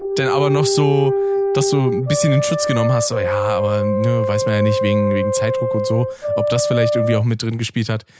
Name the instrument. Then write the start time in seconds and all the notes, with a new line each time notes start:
horn
0.00 G4
2.06 D5
3.10 C5
6.21 D5